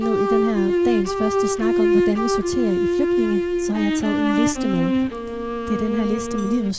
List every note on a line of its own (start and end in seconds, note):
0.00 0.53 G4
0.53 1.05 F4
1.05 1.58 G4
1.60 2.14 F4
2.16 2.41 G4
2.41 3.74 F4
3.74 4.01 D#4
4.03 4.54 D4
4.54 5.08 C4
5.10 6.71 A#3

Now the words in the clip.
ned i den her dagens første snak om, hvordan vi sorterer i flygtninge, så har jeg taget en liste med. Det er den her liste med livets